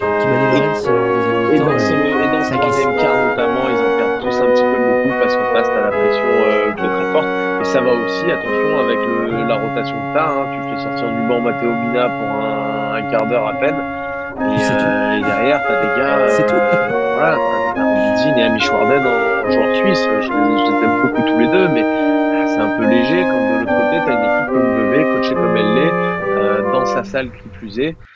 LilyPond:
<<
  \new Staff \with { instrumentName = "trumpet" } { \time 4/4 \tempo 4 = 71 c''4 cis''4 dis''4 f''4 | fis''4 dis''2 e''4 | fis''4 dis''2 f''4~ | f''1~ |
f''4 gis''4 f''4 dis''8 f''8 | fis''8 ais''8 gis''4 f''4 dis''4 | f''4 g''2 gis''4 | g''8 f''8 dis''4 d''2 | }
  \new Staff \with { instrumentName = "horn" } { \time 4/4 gis'4 fis'8 f'8 dis'4 gis'4 | ais'4 fis'4 b'2 | ais'2 gis'2~ | gis'1~ |
gis'2~ gis'8 cis''8 c''4 | cis''4 dis''4 gis'8 ais'8 c''4 | ais'2. c''4 | d''4 c''2 b'4 | }
  \new Staff \with { instrumentName = "trombone" } { \time 4/4 dis'4 cis'4 gis'8 fis'8 f'8 dis'8 | cis'4 b4 fis'4 gis'4 | cis'2 c'4 cis'4~ | cis'1~ |
cis'4 dis'4 cis'8 gis'4. | fis'8 f'8 dis'4 f'8 g'8 gis'4 | f'4 dis'2. | d'4 g'4 gis'4 g'8 f'8 | }
  \new Staff \with { instrumentName = "tuba" } { \time 4/4 gis4 ais4 c'4 cis'8 b8 | ais4 b4. ais8 gis4 | fis2 gis4 cis4~ | cis1 |
cis'4 c'4 cis'4 gis4 | ais4 c'4 cis'4 c'4 | d'4 dis'4 d'4 c'4 | b4 c'4 f4 g4 | }
>>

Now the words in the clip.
Kimani Lorenz en deuxième mi-temps. Et dans, ce, troisième quart, notamment, ils en perdent tous un petit peu beaucoup parce qu'en face, tu as la pression euh, qui est très forte. Et ça va aussi, attention, avec le, la rotation que tu as. Hein. tu fais sortir du banc Matteo Mina pour un, quart d'heure à peine. Et, euh, et, derrière, tu as des gars. Euh, enfin voilà, tu as, Robin et Amish Warden en, joueur suisse. Je les, je les, aime beaucoup tous les deux, mais c'est un peu léger quand de l'autre côté, tu as une équipe comme Vevey, coachée comme elle l'est, euh, dans sa salle qui plus est.